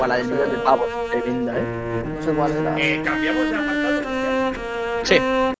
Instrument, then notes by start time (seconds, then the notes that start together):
cello
0.00 A#3
1.54 A#2
2.04 D#3
3.04 D#4
3.54 D4
4.03 C4
4.55 A#3
5.06 C4